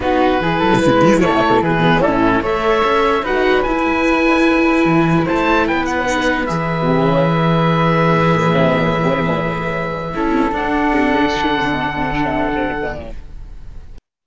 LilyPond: <<
  \new Staff \with { instrumentName = "oboe" } { \time 4/4 \tempo 4 = 148 b'2. cis''4 | b'4 a'4 e''2 | fis''4 gis''2.~ | gis''4 a''4 g''8 fis''4. |
e''1~ | e''1~ | e''2 fis''2~ | fis''1 | }
  \new Staff \with { instrumentName = "flute" } { \time 4/4 fis'4 gis'8 a'8 b'4 a'4 | gis'4 e'4 cis''2 | b'1~ | b'4 c''4 b'2~ |
b'1~ | b'1~ | b'4 a'2.~ | a'1 | }
  \new Staff \with { instrumentName = "viola" } { \time 4/4 dis'4 e'2.~ | e'8 b8 cis'4 a'2 | fis'4 e'2.~ | e'2. dis'4 |
gis'1~ | gis'1~ | gis'4 e'4 d'2~ | d'1 | }
  \new Staff \with { instrumentName = "cello" } { \time 4/4 b4 e8 fis8 gis4 a4 | e4 a,4 a4 cis'4 | dis'4 e'2. | e4 a4 b2 |
e1~ | e1~ | e4 cis'4 d'2 | d1 | }
>>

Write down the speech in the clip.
et c'est dix ans après qu'ils disent, oh, finalement, le truc qui s'est passé là, c'était ça, on, on s'excuse. ouais, Je Euh, n'enlève ouais, bon. rien, man. I don't... et les choses ont, changé quand même.